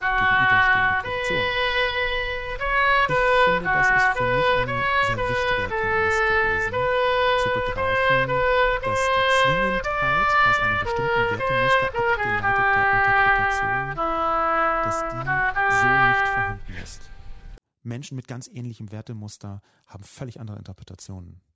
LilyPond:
\new Staff \with { instrumentName = "oboe" } { \time 4/4 \tempo 4 = 116 fis'2 b'2~ | b'4 cis''4 b'4 fis'4 | b'4 cis''4 b'4 a'4~ | a'4 b'2 c''4 |
b'4 c''2 d''4~ | d''4 ais'4 c''4 ais'8 gis'8 | g'2. e'4~ | e'4. fis'8 g'2 | }